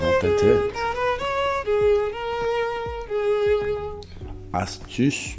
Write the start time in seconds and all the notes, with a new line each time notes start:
0.00 C5
0.23 G#4
0.73 A#4
0.94 B4
1.18 C#5
1.64 G#4
2.12 A#4
3.06 G#4